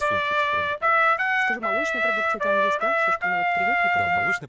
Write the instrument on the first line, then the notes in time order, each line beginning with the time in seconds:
trumpet
0.00 D5
0.81 E5
1.18 F#5
1.62 E5
2.39 D5
2.80 E5
3.21 F5